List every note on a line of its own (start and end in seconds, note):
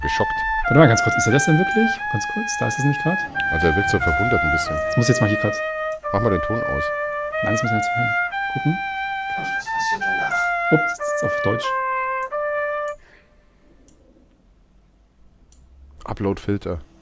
0.00 0.63 A5
0.63 1.30 F5
1.30 1.97 G5
1.97 3.31 G#5
3.33 4.00 G5
4.00 4.65 F5
4.65 5.98 D#5
6.03 7.32 D5
7.32 7.63 D#5
7.63 8.30 F5
8.31 9.64 G5
9.65 9.98 A5
10.00 10.30 G5
10.30 10.97 F5
10.99 11.63 D5
11.63 12.29 C5
12.31 12.98 D5